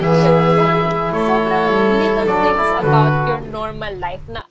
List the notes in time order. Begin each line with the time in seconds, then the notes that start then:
0.00 E3 B3 G#4 E5
0.57 E4
1.11 A3 A4 C#5
1.67 G3
2.26 F#3 D4 D5
2.56 E4
2.81 D3 F#4 B4